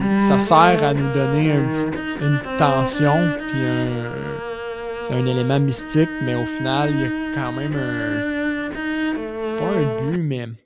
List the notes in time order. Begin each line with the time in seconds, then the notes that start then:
0.00 G3
0.46 A3
1.00 A#3
1.44 D#3
1.95 D#4
2.20 D4
2.44 C4
2.93 D4
3.39 D#4
3.87 A#3
5.78 D#4
7.74 D4
8.74 D#4
9.15 A3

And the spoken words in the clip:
ça sert à nous donner un petit, une tension puis un, un élément mystique, mais au final, il y a quand même un. Pas un but, mais